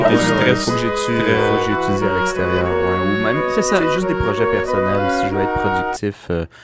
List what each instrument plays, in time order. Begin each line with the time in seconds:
0.00 bassoon G3, clarinet D#4, oboe A#4, flute D#5
0.66 bassoon G#3, clarinet G#4, oboe B4
1.31 bassoon D#3, clarinet F#4, flute F#5
1.69 bassoon E3
2.00 bassoon F#3, oboe A#4, flute C#5
2.34 bassoon G#3, oboe B4
2.64 bassoon A#3, oboe C#5
2.97 bassoon F#3
3.31 bassoon B3, flute D#5
3.67 oboe B4
3.99 bassoon F#3, oboe A#4, flute C#5
4.34 bassoon A#3, oboe C#5
4.65 bassoon B3, oboe B4, flute D#5
4.97 bassoon C#4, flute F5
5.30 bassoon D#4, oboe A#4, flute F#5